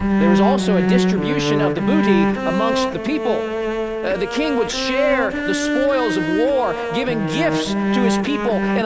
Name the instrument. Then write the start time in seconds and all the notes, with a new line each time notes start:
cello
0.00 G3
0.58 F#3
1.16 D3
1.79 G3
2.35 C4
2.93 A3
4.12 A#3
4.71 C4
5.31 D4
5.89 D#4
6.48 A#3
7.07 D#3
7.65 G3
8.25 G#3
8.51 G3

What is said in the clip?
there was also a distribution of the booty amongst the people. Uh, the king would share the spoils of war, giving gifts to his people and